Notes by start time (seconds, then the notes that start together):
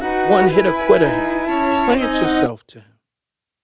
0.00 D#4 F#4 B4 F#5
0.50 E4 G#5
1.00 D#4
1.45 C#4 C#5 A5
1.97 C4 D#4 D#5 G#5
2.22 F#5